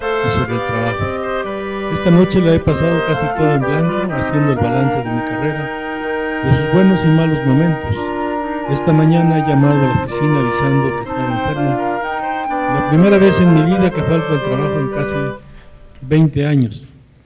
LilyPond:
<<
  \new Staff \with { instrumentName = "flute" } { \time 4/4 \tempo 4 = 125 f''2 dis''4 d''4~ | d''4. dis''4 f''4 d''8~ | d''8 dis''4 f''4 g''4.~ | g''1~ |
g''8 ais''4. gis''4 g''4 | a''4 ais''2 a''8 g''8 | f''4 g''2 dis''4 | f''4 dis''8 d''2~ d''8 | }
  \new Staff \with { instrumentName = "oboe" } { \time 4/4 c''4 d''4. c''8 b'4~ | b'4. c''4. a'8 g'8 | b'8 g'8 a'8 ais'2~ ais'8~ | ais'1~ |
ais'1 | c''4 d''2 c''4~ | c''8 ais'4 c''8 d''4 c''4~ | c''8 b'8 c''2 b'4 | }
  \new Staff \with { instrumentName = "clarinet" } { \time 4/4 a'4 g'2.~ | g'2~ g'8 a'8 f'8 g'8 | f'8 dis'4 d'4 dis'4.~ | dis'1~ |
dis'8 f'4 dis'8 f'4 dis'4~ | dis'4 f'2 dis'4 | f'4 dis'4 d'4 g'4 | f'8 g'8 a'4 g'2 | }
  \new Staff \with { instrumentName = "bassoon" } { \time 4/4 a4 b4 c'4 g4~ | g4. c'8 ais8 a8 d'8 b8 | g8 c'4 ais4 dis'4.~ | dis'8 dis2. dis'8~ |
dis'8 d'2~ d'8 dis'4 | c'4 ais2 c'4 | d'4 dis'4 b4 c'8 ais8 | a8 g8 fis4 g2 | }
>>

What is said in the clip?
y sobre el trabajo. Esta noche la he pasado casi todo en blanco, haciendo el balance de mi carrera, de sus buenos y malos momentos, esta mañana he llamado a la oficina avisando que estaba enfermo. La primera vez en mi vida que falto al trabajo en casi 20 años.